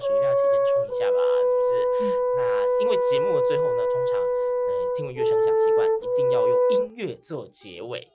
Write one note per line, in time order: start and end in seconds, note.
0.00 0.86 C#5
0.88 5.15 B4
5.15 6.01 A4
6.01 6.87 B4